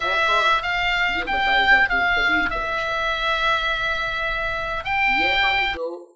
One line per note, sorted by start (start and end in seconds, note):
0.00 0.62 E5
0.62 1.24 F5
1.26 1.89 G5
1.89 2.49 F5
2.49 4.84 E5
4.84 5.77 G5